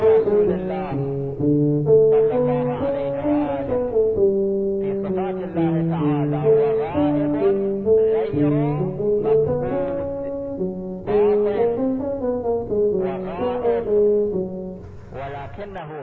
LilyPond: \new Staff \with { instrumentName = "tuba" } { \time 4/4 \tempo 4 = 130 a8 gis8 fis4 cis4 d4 | a4 b4 cis'4 d'8 cis'8 | b8 a8 g2 fis4 | e4 d4 a4 d'4 |
g4 a4 d4 fis8 gis8 | a8 b8 cis'2 fis4 | gis4 ais8 c'8 cis'8 b8 ais8 gis8 | fis4 b8 ais8 gis4 fis4 | }